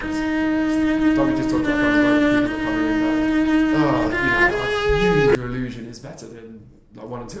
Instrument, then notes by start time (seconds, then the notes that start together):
cello
0.01 D#4
1.64 D4
2.46 D#4
4.11 F4
4.49 G#4